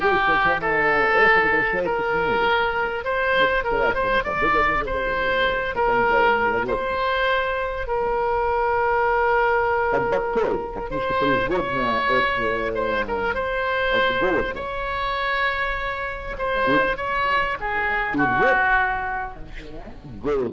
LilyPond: \new Staff \with { instrumentName = "oboe" } { \time 4/4 \tempo 4 = 99 g'4 a'2 ais'4~ | ais'4 c''4 ais'8 c''8 d''4 | c''4. ais'4. c''4~ | c''4 ais'2.~ |
ais'2 c''4 cis''4~ | cis''4 c''8 ais'8 c''2 | cis''2. c''4 | cis''4 gis'4 fis'2 | }